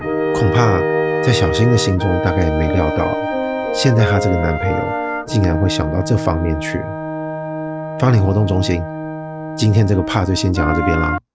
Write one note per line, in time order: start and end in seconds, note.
0.00 1.96 D#3
0.00 1.96 A#3
0.00 1.96 G4
0.00 1.98 D#5
1.96 4.60 D#4
1.96 2.62 D#4
1.96 3.28 A#4
1.96 3.97 G5
2.64 3.30 D4
3.30 3.64 C4
3.30 4.60 C5
3.66 3.92 A#3
3.92 4.58 G#3
3.92 5.26 F5
4.60 5.26 A#3
4.60 5.26 D4
4.60 11.18 A#4
5.26 9.87 D#3
5.26 10.53 D#4
5.26 10.53 G5
9.87 10.53 D#4
10.53 11.18 D4
10.53 11.18 F4
10.53 11.18 F5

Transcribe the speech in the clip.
恐怕。在小新的心中，大概也没料到，现在她这个男朋友竟然会想到这方面去。芳龄活动中心，今天这个 part 就先讲到这边了。